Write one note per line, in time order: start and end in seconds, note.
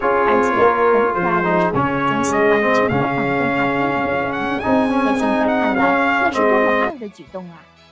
0.00 0.28 C#4
0.00 1.44 F4
0.00 0.54 G#4
0.00 1.14 C#5
0.28 0.57 C4
0.56 1.15 A#3
0.56 1.13 A#4
1.13 1.73 F3
1.13 6.90 G#4
1.13 1.72 C5
1.44 1.72 D#4
1.74 2.27 C#3
1.74 2.61 C#4
1.74 2.31 C#5
2.27 2.85 G#3
2.27 2.88 D#5
2.61 2.90 C4
2.88 4.03 C#3
2.88 4.62 C#4
2.88 4.32 F5
4.03 4.61 C#4
4.32 4.59 F#5
4.59 4.89 D#4
4.59 5.46 G#5
4.66 5.79 C4
4.89 5.18 C#4
5.18 5.76 D#4
5.47 5.75 F#5
5.75 6.32 C#4
5.75 6.35 C#4
5.75 6.32 F5
6.32 6.90 G#3
6.32 6.90 C4
6.32 6.90 D#5